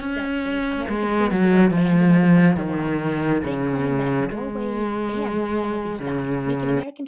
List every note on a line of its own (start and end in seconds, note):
0.00 0.86 C#4
0.88 1.31 G#3
1.31 1.70 F#3
1.70 2.56 F3
2.56 3.42 D#3
3.44 4.29 C#3
4.30 5.99 G#3
5.99 6.83 C#3